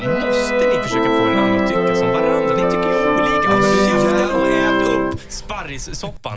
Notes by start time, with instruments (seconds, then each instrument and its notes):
0.00 bassoon G#3, horn B3, clarinet B4, oboe E5
0.89 bassoon A3, horn C4, clarinet E4
1.31 bassoon G3
1.71 bassoon F3, clarinet A4
2.13 bassoon E3
2.56 bassoon F3, oboe D5
3.01 bassoon D3
3.44 bassoon G3, horn B3, clarinet G4
3.87 clarinet F4
4.27 bassoon C3, horn G3, clarinet E4, oboe C5